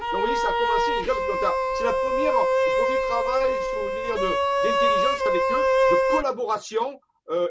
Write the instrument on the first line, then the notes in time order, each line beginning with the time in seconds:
violin
0.00 A#4
1.07 C5
4.16 C#5
5.19 C5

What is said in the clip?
Donc, vous voyez, ça a commencé déjà depuis longtemps. C'est la première, au premier travail, sur dire, de, d'intelligence avec eux, de collaboration, euh,